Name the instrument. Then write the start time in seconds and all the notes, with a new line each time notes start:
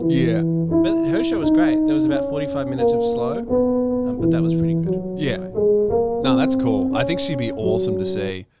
tuba
0.00 E3
0.71 E4
1.42 D#4
2.09 C#4
2.78 A#3
3.49 B3
4.19 E3
4.85 F#3
5.55 G#3
5.89 A#3
6.23 C4
6.91 C#4
7.62 F#3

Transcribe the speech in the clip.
Yeah. But her show was great. There was about 45 minutes of slow, um, but that was pretty good. Yeah. Anyway. No, that's cool. I think she'd be awesome to see.